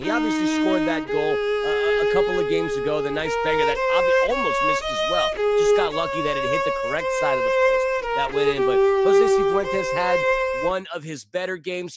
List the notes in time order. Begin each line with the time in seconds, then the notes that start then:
0.03 D#4
1.06 G#4
3.23 A#4
3.75 C5
4.31 C#5
4.81 D#5
5.36 G#4
5.91 C#5
6.97 C5
8.02 A#4
8.31 G#4
8.56 G4
9.63 C5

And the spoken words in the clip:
He obviously scored that goal uh, a couple of games ago, the nice banger that obvi- almost missed as well. Just got lucky that it hit the correct side of the post that went in. But Jose Cifuentes had one of his better games.